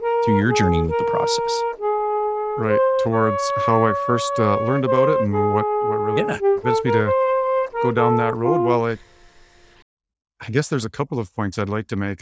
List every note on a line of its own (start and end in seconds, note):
0.00 0.44 A#4
0.45 0.87 G#4
0.87 1.76 A#4
1.78 2.66 G#4
2.66 3.09 C5
3.09 4.84 C#5
4.84 5.28 C5
5.28 6.37 G#4
6.37 6.59 G4
6.62 6.83 A4
6.83 7.03 A#4
7.03 7.69 C5
7.72 7.93 A#4
7.93 8.37 A4
8.38 8.82 F4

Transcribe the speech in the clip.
through your journey with the process. Right. Towards how I first uh, learned about it and what, what really Yeah. convinced me to go down that road. Well, I, I guess there's a couple of points I'd like to make.